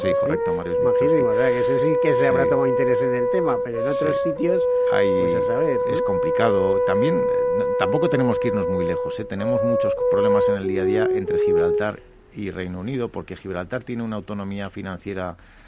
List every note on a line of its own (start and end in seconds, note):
0.00 0.30 C#5
0.30 0.60 A#4
0.60 3.73 B4
3.73 4.35 C#5
4.36 9.36 B4
9.37 9.96 C#5
9.96 10.59 B4
10.61 11.24 F#4
11.24 11.87 G#4